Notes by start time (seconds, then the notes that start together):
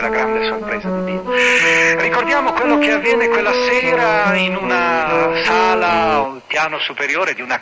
0.01 A3
0.60 G#3
0.82 F#3
1.24 B3
1.59 E3
2.18 E4
2.62 D4
3.03 A#3
3.44 B3
3.82 E3
4.23 F#3
4.60 B2
5.05 E3
5.43 A3
5.85 A2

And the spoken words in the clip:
la grande sorpresa di Dio. Ricordiamo quello quello che avviene quella sera in una sala, un piano superiore di una